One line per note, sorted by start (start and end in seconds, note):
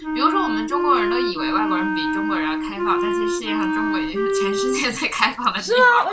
0.00 0.69 D#4
0.69 1.34 F4
1.34 2.71 D#4
2.76 3.42 F4
3.42 4.11 D#4
4.12 4.81 G4